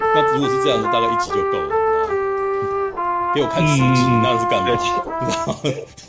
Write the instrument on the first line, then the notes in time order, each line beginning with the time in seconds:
trombone
0.00 A4
0.42 G4
0.84 F4
1.30 G4
1.70 A4
2.08 G4
2.96 F4
3.40 E4
3.79 F4
5.08 E4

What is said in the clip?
那如果是这样子，大概一集就够了，你知道吗？给我看十集，嗯、那是干嘛？你知道吗？